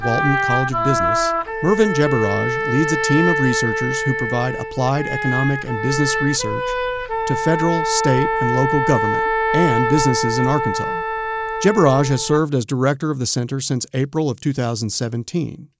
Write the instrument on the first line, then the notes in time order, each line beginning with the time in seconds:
oboe
0.00 G4
0.71 E4
1.45 A4
4.92 G#4
5.66 A4
6.39 B4
7.09 A4